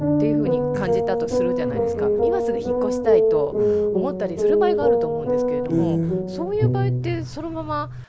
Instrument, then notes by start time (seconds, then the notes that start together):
tuba
0.00 D4
0.44 B3
0.86 A#3
1.30 B3
1.75 A#3
1.95 G#3
2.18 A#3
2.64 B3
3.04 A3
3.53 G#3
3.93 F#3
4.37 G#3
4.81 A#3
5.25 B3
5.68 E3
6.08 F#3
6.60 B2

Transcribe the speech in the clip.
っていうふうに感じたとするじゃないですか、えーうんうん、今すぐ引っ越したいと思ったりする場合があると思うんですけれども、えー、そういう場合ってそのまま